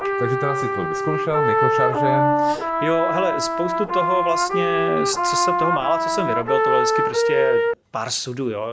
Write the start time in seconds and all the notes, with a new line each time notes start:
0.00 G4
1.33 A4
1.94 D4
2.59 E4
3.88 F4
4.50 G4
5.15 F4
5.81 E4
6.46 A4
7.12 A#4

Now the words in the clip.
takže teda si to vyzkoušel, mikrošarže, Jo, hele, spoustu toho vlastně, co jsem toho mála, co jsem vyrobil, to bylo vždycky prostě pár sudů, jo.